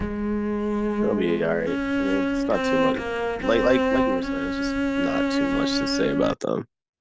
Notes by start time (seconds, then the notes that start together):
0.00 G#3
1.66 C#4
2.54 C4
2.97 A#3
3.42 C4
4.23 C#4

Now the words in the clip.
they'll be all right. I mean, it's not too much. Like like like we were saying, it's just not too much to say about them.